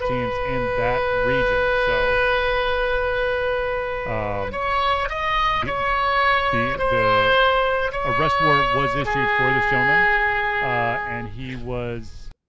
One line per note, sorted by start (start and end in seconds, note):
0.00 4.51 B4
4.51 5.08 C#5
5.08 5.65 D#5
5.66 6.78 C#5
6.78 7.91 C5
7.91 9.05 C#5
9.05 11.31 G#4